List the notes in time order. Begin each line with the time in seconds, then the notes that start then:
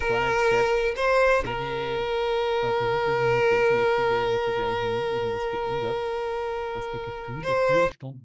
0.00 A#4
0.96 C5
1.45 A#4
7.43 C5